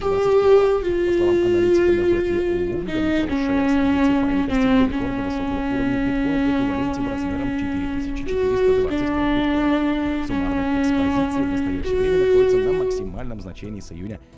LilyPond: \new Staff \with { instrumentName = "viola" } { \time 4/4 \tempo 4 = 147 g'2 f'2~ | f'2. dis'4 | cis'2. c'4 | cis'1~ |
cis'1~ | cis'16 fis'4. d'2~ d'16~ | d'4~ d'16 cis'2~ cis'8.~ | cis'4 fis'2. | }